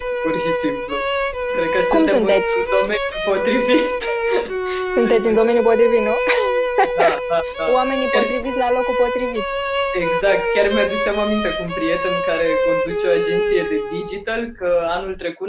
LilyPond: \new Staff \with { instrumentName = "violin" } { \time 4/4 \tempo 4 = 135 b'2 cis''4 b'4~ | b'4 ais'4 b'8 cis''8 dis''8 b'8~ | b'4 ais'4 fis'2 | b'1~ |
b'4 cis''2 b'4~ | b'4 cis''4. b'8 ais'4 | c''8 cis''8 dis''4~ dis''16 cis''4.~ cis''16 | c''4 gis'2. | }